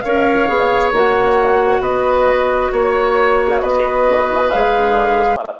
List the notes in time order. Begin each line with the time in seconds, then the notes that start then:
0.00 C#4 A#4 C#5 F5
0.48 B3 G#4
0.92 A#3 F#4 F#5
1.80 B3 B4 D#5
2.71 A#3 C#5
3.61 B3 B4 D#5
4.50 G#3 G#4 F5